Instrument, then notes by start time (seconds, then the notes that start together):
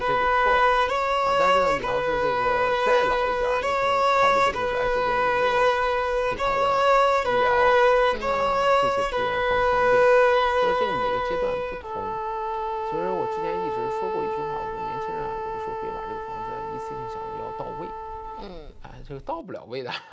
violin
0.00 B4
0.88 C#5
1.82 B4
3.62 C#5
4.54 B4
6.38 C#5
7.24 B4
8.21 C#5
9.11 B4
11.82 A4